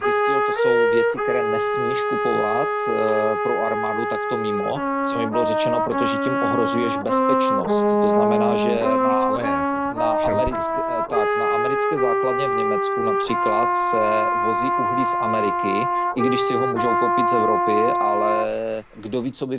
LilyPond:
\new Staff \with { instrumentName = "trombone" } { \time 4/4 \tempo 4 = 104 gis'4 ais'4 gis'2~ | gis'1~ | gis'16 cis'4 dis'4 cis'4.~ cis'16~ | cis'16 c'4 gis2 c'8.~ |
c'16 cis'4 dis'4 e'4 gis'8.~ | gis'8. g'2~ g'16 f'4~ | f'1 | g'4 f'2. | }